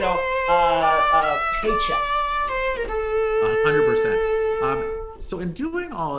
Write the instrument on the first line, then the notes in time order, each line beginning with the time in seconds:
viola
0.00 C5
0.82 D5
1.22 E5
1.66 D5
2.48 C5
2.77 A#4
2.88 A4